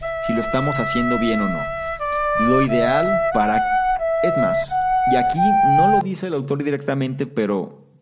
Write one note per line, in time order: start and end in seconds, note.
0.01 1.99 E5
1.99 2.65 D5
2.68 3.31 E5
3.31 3.98 F#5
3.98 4.65 E5
4.68 5.35 F#5
5.35 6.01 G5